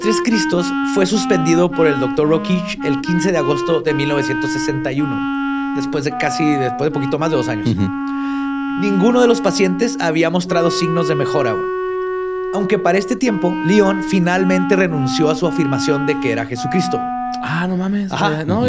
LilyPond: \new Staff \with { instrumentName = "clarinet" } { \time 4/4 \tempo 4 = 109 f'8 dis'8 cis'4 c'4 cis'4 | gis4 cis'8 dis'8 f'4 dis'4~ | dis'4 cis'2 b4~ | b8 cis'8 dis'4 cis'2~ |
cis'2. fis'4~ | fis'1 | dis'2 cis'4 c'4 | cis'2 b2 | }